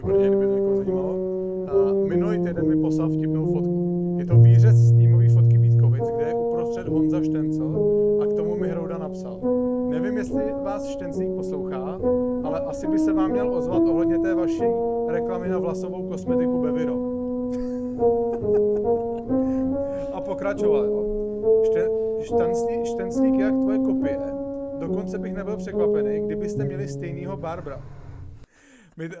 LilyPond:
\new Staff \with { instrumentName = "tuba" } { \time 4/4 \tempo 4 = 70 g4 fis4 g8 f8 dis4 | f4 ais,2 ais4 | dis4 gis4 fis4 b4 | cis'4 fis4 b8 cis'8 dis'8 b8 |
e'4 ais4 fis4 b4~ | b4 ais8 gis8 ais8 c'8 cis'4 | gis4 a4 ais4 c'4 | cis'4 fis4 gis4 cis4 | }